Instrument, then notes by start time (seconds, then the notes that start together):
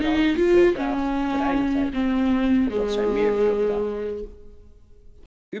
viola
0.00 D#4
0.36 F4
0.76 C#4
1.93 C4
2.70 G#3